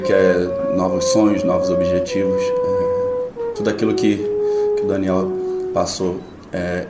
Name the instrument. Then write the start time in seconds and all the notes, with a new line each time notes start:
horn
0.00 C5
0.42 C#5
0.85 C5
1.27 C#5
2.07 B4
3.36 A#4
3.54 G#4
3.77 F#4
4.15 G#4
5.01 F#4